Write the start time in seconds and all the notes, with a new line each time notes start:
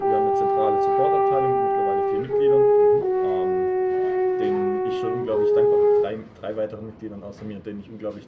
0.00 G4
2.29 G#4
3.01 F#4
5.31 G#4